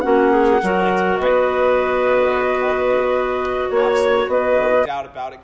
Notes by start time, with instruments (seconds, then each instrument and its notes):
0.00 bassoon A#3, clarinet C#4 F#4, flute F#5
0.30 clarinet G#4
0.62 bassoon F#3, clarinet F#4 A#4
1.19 bassoon B3, clarinet B4, flute D#5
3.70 bassoon A#3, flute C#5, clarinet C#5
4.27 bassoon B3, clarinet B4, flute D#5